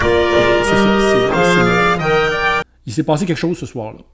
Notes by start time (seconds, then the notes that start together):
0.00 A#3 F4 A#4 D5
0.35 G#3
0.64 G3 G4 D#5
1.30 F3 G#4 C5 F5
1.65 D5
1.97 D#3 A#4 D#5 G5
2.30 D5